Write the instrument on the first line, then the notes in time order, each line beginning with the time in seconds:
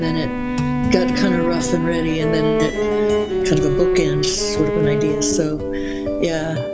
viola
0.00 B3
2.18 A3
2.73 G#3
3.28 F#3
4.36 G#3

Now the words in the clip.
then it got kind of rough and ready, and then it kind of a bookend sort of an idea. So, yeah,